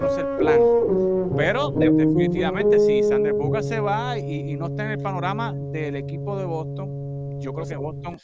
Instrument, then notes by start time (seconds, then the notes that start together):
tuba
0.00 C#4
0.44 A#3
0.87 F#3
1.31 C#3
1.75 D#3
2.14 F3
2.36 F#3
2.58 G#3
3.42 C#3